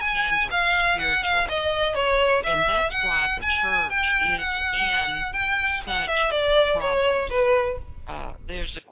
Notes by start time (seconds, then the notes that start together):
0.00 G#5
0.50 F5
0.99 F#5
1.23 F5
1.49 D#5
1.94 C#5
2.43 E5
2.91 F#5
3.41 G#5
3.89 G5
4.38 F#5
5.32 G5
5.87 F#5
6.07 E5
6.31 D5
6.80 C#5
7.30 B4